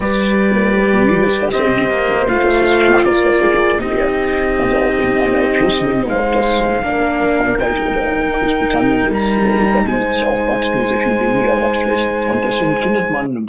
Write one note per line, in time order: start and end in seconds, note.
0.00 1.51 G3
0.00 2.27 G4
0.00 1.52 B4
0.00 1.50 D5
1.51 1.89 C4
1.51 3.04 C5
1.51 2.27 D#5
1.89 2.27 A#3
2.27 3.03 A3
2.27 3.78 F4
2.27 3.03 F5
3.03 3.79 A#3
3.03 3.41 A#4
3.03 3.79 D5
3.41 3.79 G#4
3.78 6.06 C4
3.78 6.82 D#4
3.78 6.07 G4
3.78 6.08 D#5
6.06 6.81 G#3
6.06 6.83 C5
6.06 7.59 F5
6.82 7.58 A#3
6.82 7.58 D4
6.82 9.88 A#4
7.58 13.26 D#4
7.58 9.11 G5
7.64 9.09 D#4
9.09 9.85 G3
9.09 9.86 A#5
9.86 13.26 G#3
9.86 13.26 C5
9.86 13.26 G#5